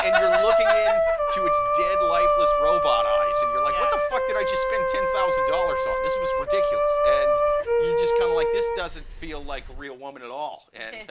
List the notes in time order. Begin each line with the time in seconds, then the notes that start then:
0.00 E5
1.17 D5
4.10 C5
6.45 D5
7.65 A#4